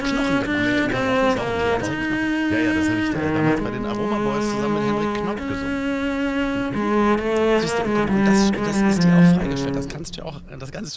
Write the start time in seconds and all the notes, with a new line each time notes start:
0.00 C#4
0.45 D4
0.92 C4
1.37 A#3
1.80 D#4
3.15 D#3
3.58 G#3
5.38 C#4
6.74 G#3
7.18 A3
7.63 A#3
7.85 G#3
8.08 G3
8.55 G#3
8.74 G3
8.96 F3
9.43 C#3